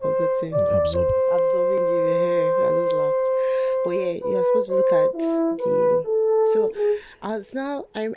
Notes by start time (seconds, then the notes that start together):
0.00 C5
0.51 D5
0.93 C5
4.20 B4
4.68 C5
5.13 E4
5.58 B4
6.04 A4
6.75 G#4